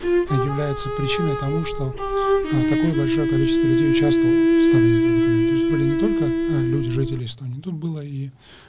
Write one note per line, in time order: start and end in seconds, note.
0.02 0.27 F4
0.27 0.48 G4
0.48 1.94 G#4
1.98 2.44 G4
2.44 2.92 D#4
2.92 7.19 E4